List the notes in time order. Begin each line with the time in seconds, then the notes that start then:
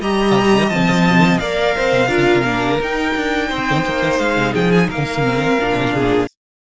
0.00 G3 G4 D#5 A#5
0.69 F3 C4 A5
1.37 A#3 A#4 D5 F5
1.75 C4 C5
2.07 D4 F4 A#4
2.44 A#3 D4
2.80 D#4 G5
3.15 D4
3.48 C4 C5
3.85 A#3
4.18 G#3 F5
4.52 F3 G#4 G5
4.71 G#5
4.88 A#3 A#4 F5
5.24 C4
5.59 A#2 D4
5.93 G#4